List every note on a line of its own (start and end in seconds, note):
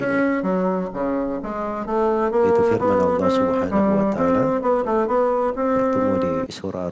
0.00 0.42 C#4
0.42 0.89 F#3
0.93 1.40 C#3
1.42 1.86 G#3
1.86 2.31 A3
2.31 2.77 A#3
2.78 3.20 B3
3.20 3.66 C4
3.70 4.16 G3
4.16 4.61 C4
4.61 4.84 B3
4.85 5.07 A3
5.07 5.53 B3
5.55 6.46 C4